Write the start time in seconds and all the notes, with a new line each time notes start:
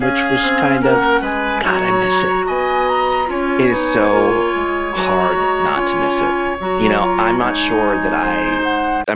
0.00 C#4 G#4 F5
0.42 C4
0.81 A#3 A#4 F#5
1.20 G#3 B4 G#5
1.63 F#3 F#4 C#5 A#5
2.46 B3 D#5 G#5
2.88 A#5
3.25 C#4 F4 C#5 G#5
3.68 B3 D#4
4.10 A#3 F4
4.55 G#3
4.92 F#3 F#4 A#5
5.35 G#3
5.74 C#4 F4 G#5
6.60 F#3 F#4 A#5
6.99 F4
7.37 G#3 D#4 G#5
8.21 C5
8.62 F#5